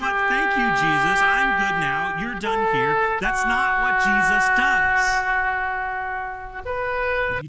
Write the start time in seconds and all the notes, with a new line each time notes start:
0.00 G4
2.43 A4
3.21 F#4
6.65 B4